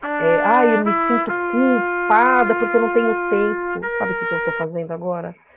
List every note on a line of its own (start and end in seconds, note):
0.03 0.85 D4
0.85 1.27 E4
1.28 3.81 F4
3.81 4.64 A#4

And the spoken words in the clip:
é, ah, eu me sinto culpada porque eu não tenho tempo. Sabe o que, que eu estou fazendo agora?